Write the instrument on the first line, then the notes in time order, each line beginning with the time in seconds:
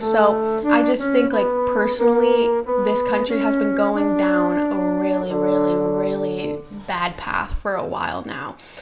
bassoon
0.00 A3
0.62 D4
0.98 C#4
1.30 B3
1.98 A#3
2.65 B3
3.27 C#4
3.93 D4
5.28 D3